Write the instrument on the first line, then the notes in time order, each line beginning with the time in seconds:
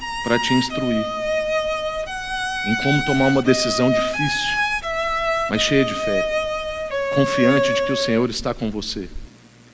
violin
0.00 A#5
0.69 D#5
2.06 F#5
3.45 D#5
4.13 G#5
4.82 E5
5.53 D#5
6.90 C#5